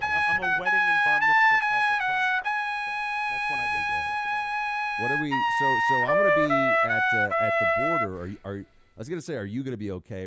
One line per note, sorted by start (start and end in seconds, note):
0.00 0.41 G#5
0.41 0.62 F#5
0.64 1.21 G#5
1.21 1.61 A5
1.61 2.00 G#5
2.00 2.40 F#5
2.44 5.27 G#5
5.30 6.07 A#5
6.07 6.48 D5
6.48 6.88 E5
6.88 7.29 F#5
7.30 8.11 E5